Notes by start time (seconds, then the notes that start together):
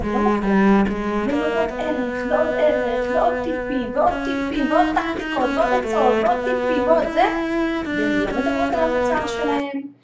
0.02 G#3
0.42 G3
0.88 G#3
1.29 A#3
1.69 B3
4.10 C#4
4.56 D#4
4.95 E4
5.19 D#4
5.41 C#4
5.62 B3
5.83 A3
6.26 B3
7.04 E4
7.85 D4
8.30 C#4
8.73 B3
9.18 A#3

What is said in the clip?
הן לא מוכרות. והן נותנות ערך ועוד ערך ועוד טיפים ועוד טיפים ועוד טקטיקות ועוד עצות ועוד טיפים ועוד זה, והן לא מדברות על המוצר שלהן,